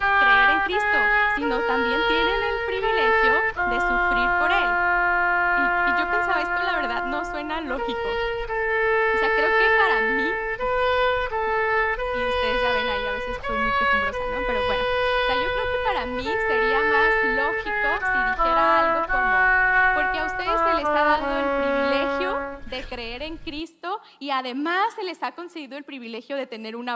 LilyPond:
\new Staff \with { instrumentName = "oboe" } { \time 4/4 \tempo 4 = 85 g'4 gis'4 ais'2 | a'4 f'2.~ | f'2. ais'4 | a'2. b'4 |
a'4 b'2 cis''4 | b'2. a'4~ | a'4 gis'8 fis'8 e'4 fis'4~ | fis'4 e'8 d'8 cis'2 | }